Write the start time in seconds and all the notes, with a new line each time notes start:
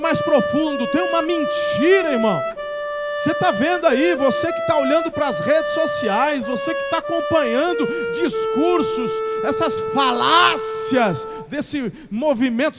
0.00 D5
0.64 C#5
1.26 D5
1.89 E5
2.55 D5
3.85 C5
4.17 D5
4.46 E5
5.12 D5
6.39 C#5
7.02 D5
7.66 A#4
8.30 A4